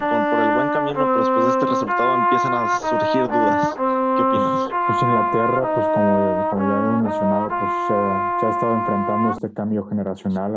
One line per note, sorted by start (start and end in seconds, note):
0.00 0.93 D4
0.94 1.87 C4
1.87 2.81 F4
2.81 3.28 D#4
3.28 3.75 D4
3.76 4.70 C4
4.70 5.62 F4
5.62 6.56 D#4
6.57 7.04 C#4
7.05 7.49 D#4
7.49 9.37 F4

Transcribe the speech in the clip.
por, el buen camino, pero después de este resultado empiezan a surgir dudas? ¿Qué opinas? Pues Inglaterra, pues como, ya habíamos mencionado, pues se, ha estado enfrentando este cambio generacional,